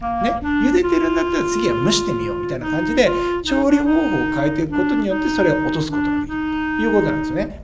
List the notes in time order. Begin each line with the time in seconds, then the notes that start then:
0.01 A#3
0.41 D4
0.80 F4
2.60 D#4
3.03 F4
3.43 D#4
3.66 D4
3.84 D#4
4.68 D4
5.07 D#4
5.87 D4
6.26 D#4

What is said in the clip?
う。ね。茹でてるんだったら次は蒸してみようみたいな感じで調理方法を変えていくことによってそれを落とすことができるということなんですよね。